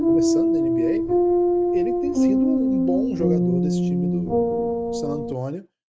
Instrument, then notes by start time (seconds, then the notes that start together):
tuba
0.00 E4
1.09 F4
2.14 C4
3.19 F3
4.29 A#3